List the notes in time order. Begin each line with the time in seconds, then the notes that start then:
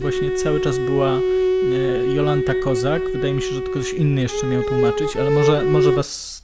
0.00 F#4
4.27 G#4
5.14 A4
5.56 F#4